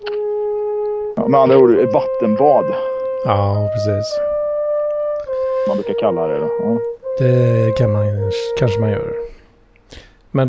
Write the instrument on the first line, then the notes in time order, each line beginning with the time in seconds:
horn
0.00 G#4
1.17 A#4
1.74 C5
3.52 D#5
4.10 D5
5.26 C5
5.82 A#4
7.02 C5
8.17 A#4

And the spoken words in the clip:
Ja, med andra ord, ett vattenbad. Ja, precis. Man brukar kalla det. Då. Ja. Det kan man, kanske man gör. Men